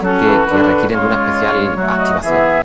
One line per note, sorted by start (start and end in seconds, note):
0.00 0.22 F#3
0.00 0.47 C#4
0.00 0.90 F#4
0.00 0.45 A4
0.24 0.46 E3
0.45 0.90 D3
0.45 0.90 D4
0.45 0.89 B4
0.90 1.75 C#3
0.90 1.77 G#3
0.90 1.76 F4
0.90 1.98 C#5
1.75 2.18 F#3
1.75 2.23 A3
1.75 2.20 F#4
1.98 2.20 D#5
2.21 2.62 E3
2.21 2.62 B3
2.21 2.62 G#4
2.21 2.62 E5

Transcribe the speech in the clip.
que, requieren de una especial activación,